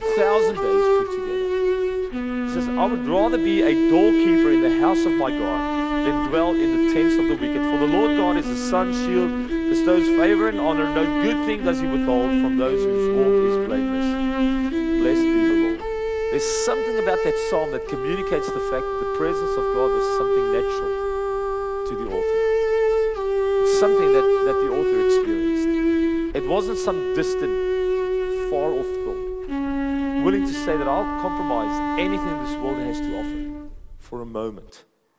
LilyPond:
\new Staff \with { instrumentName = "viola" } { \time 4/4 \tempo 4 = 57 a'8 g'8 fis'4 b4 e'4~ | e'4 d'4 e'4 d'4 | b4 e'4 d'4 c'4 | g4 c'4 e'4 a'4~ |
a'4 g'2.~ | g'4 a'4 g'4. fis'8 | e'4 fis'2. | cis'4 d'2. | }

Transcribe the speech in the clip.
thousand days put together. He says, I would rather be a doorkeeper in the house of my God than dwell in the tents of the wicked. For the Lord God is the sun's shield, bestows favor and honor. No good thing does he withhold from those whose walk is blameless. Blessed be the Lord. There's something about that psalm that communicates the fact that the presence of God was something natural to the author. It's something that, that the author experienced. It wasn't some distant, far off thought. Willing to say that I'll compromise anything this world has to offer for a moment